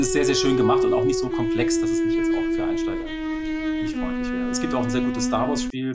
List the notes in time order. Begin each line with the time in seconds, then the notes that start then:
0.00 F#4
1.30 E4
3.05 D#4
3.93 B3